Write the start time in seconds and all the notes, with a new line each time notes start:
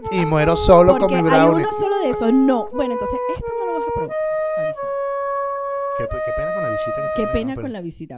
0.00 A4
0.32 G#4
2.71 B4
3.40 A#4
4.07 D#5
4.73 C#5
6.08 D#5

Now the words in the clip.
Y muero solo Porque con mi hay brownie. uno solo de esos. No. Bueno, entonces, esto no lo vas a probar. Avisado. Qué, qué pena con la visita que Qué tenemos, pena no, pero- con la visita,